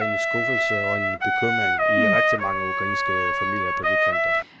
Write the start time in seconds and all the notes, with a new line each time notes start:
0.00 E5
1.20 F#5
1.78 D#5
2.39 C#5
3.83 D#5
4.12 E5